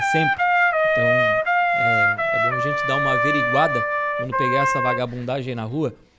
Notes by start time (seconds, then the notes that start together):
0.00 G5
0.38 F5
0.72 D#5
1.45 F5
2.17 E5
2.50 D5
4.31 C5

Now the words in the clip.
Sempre. Então é, é bom a gente dar uma averiguada quando pegar essa vagabundagem na rua,